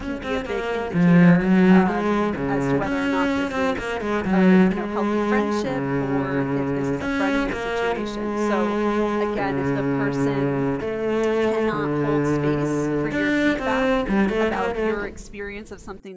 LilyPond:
\new Staff \with { instrumentName = "cello" } { \time 4/4 \tempo 4 = 128 cis'8 c'8 ais4 f4 fis4 | gis4 cis4 cis'4. c'8 | ais8 gis8 fis4 gis2 | cis2. cis'4 |
ais4 gis2. | cis2. a4~ | a4 d2. | d'4 c'4 g8 a8 ais8 a8 | }